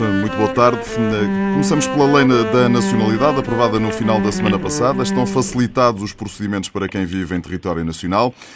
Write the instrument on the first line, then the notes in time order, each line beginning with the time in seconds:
cello
0.00 D4
0.27 C4
0.57 A#3
0.87 A3
1.16 G3
1.72 C4
2.01 B3
2.29 A3
2.57 G3
3.15 C4
3.45 B3
3.77 A3
4.01 G3
4.33 F#3
4.60 D3
4.89 G3